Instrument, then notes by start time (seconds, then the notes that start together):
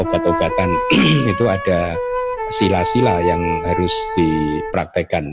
flute
0.03 E4
0.48 B4
0.95 C#5
1.92 B4
2.36 A4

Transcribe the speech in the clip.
obat-obatan itu ada sila-sila yang harus dipraktekkan